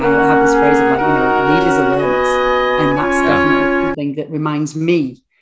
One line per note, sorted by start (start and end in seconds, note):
0.00 0.99 A#3
0.00 0.98 C#4
0.00 0.51 F#4
0.00 1.98 F#5
0.52 0.97 G#4
0.97 1.47 D#4
0.97 2.96 F#4
0.97 1.96 A#4
1.47 1.96 C#4
1.98 2.99 B3
1.98 2.95 D#5
1.98 3.94 G#5
2.95 3.94 C#4
2.95 3.94 F4
2.95 3.93 C#5